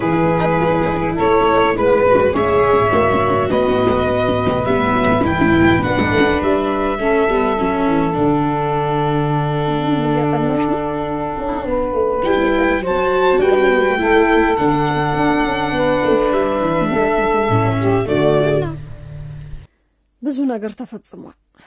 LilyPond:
<<
  \new Staff \with { instrumentName = "violin" } { \time 4/4 \tempo 4 = 103 b'2 cis''4 b'4 | e''2 dis''2 | e''4 g''4 fis''4 e''4~ | e''2 fis''2~ |
fis''1~ | fis''4 g''4 a''4 g''4~ | g''4 fis''2. | e''2. d''4 | }
  \new Staff \with { instrumentName = "saxophone" } { \time 4/4 gis'2 a'4 b'4 | cis''2 b'2~ | b'1 | a'1~ |
a'1 | b'2 c''4 b'4 | a'2. b'4~ | b'4 a'4. g'8 fis'4 | }
  \new Staff \with { instrumentName = "viola" } { \time 4/4 e'2.~ e'8 fis'8 | gis'4 fis'2. | b4 e'4 d'2 | cis'8 b8 cis'4 d'2~ |
d'1~ | d'4 e'4 fis'2 | e'4 d'2.~ | d'2 cis'4 a4 | }
  \new Staff \with { instrumentName = "tuba" } { \time 4/4 e2 a4 gis4 | cis'4 ais4 b2 | g8 fis8 e4 b8 a8 g4 | a8 g8 fis8 e8 d2~ |
d2 d'4. cis'8 | b8 a8 g4 fis4 g4 | a4 d4 d'8 cis'8 b8 a8 | g8 e8 a4 a,4 d4 | }
>>